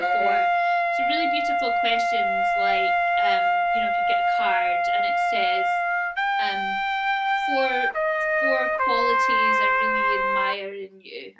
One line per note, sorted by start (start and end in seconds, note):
0.00 6.16 F5
6.16 7.92 G5
7.94 8.78 D#5
8.78 10.54 C5